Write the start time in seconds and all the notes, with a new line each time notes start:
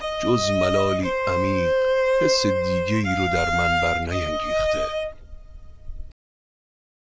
0.00 D#5
1.03 C5
3.03 F5
4.10 D#5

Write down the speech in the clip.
جز ملالی عمیق حس دیگه ای رو در من بر نینگیخته